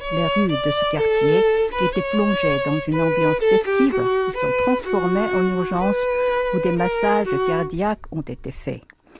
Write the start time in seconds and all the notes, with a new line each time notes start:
0.00 C#5
0.49 D5
0.97 A4
1.71 B4
1.92 C#5
2.92 B4
3.40 A4
3.65 G4
3.91 F#4
4.34 B4
4.85 F#4
5.80 B4
6.76 A#4
7.24 F#4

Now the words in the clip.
Les rues de ce quartier, qui étaient plongées dans une ambiance festive, se sont transformées en urgence où des massages cardiaques ont été faits.